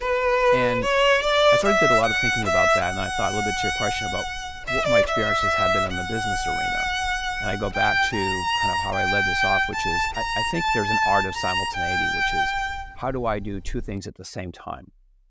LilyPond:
\new Staff \with { instrumentName = "violin" } { \time 4/4 \tempo 4 = 148 b'2 cis''4 d''4 | e''4 fis''4 e''4 fis''4~ | fis''2.~ fis''8 e''8 | d''8 e''2 fis''4.~ |
fis''2. g''4 | ais''2 g''2 | a''4 ais''4 a''2 | ais''4 g''2. | }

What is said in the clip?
And I sort of did a lot of thinking about that. And I thought a little bit to your question about what my experiences have been in the business arena. And I go back to kind of how I led this off, which is I, I think there's an art of simultaneity, which is how do I do two things at the same time?